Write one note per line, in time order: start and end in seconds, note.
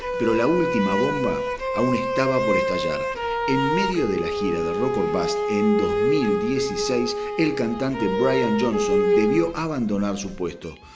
0.00 1.58 B4
1.59 3.15 C5
3.15 3.94 A#4
3.94 7.89 G#4
7.93 8.71 A#4
8.71 9.50 G#4